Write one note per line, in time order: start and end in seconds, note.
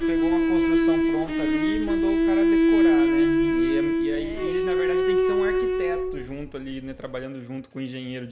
0.00 1.25 E4
1.28 1.87 D#4
1.87 4.36 E4
4.36 6.24 F#4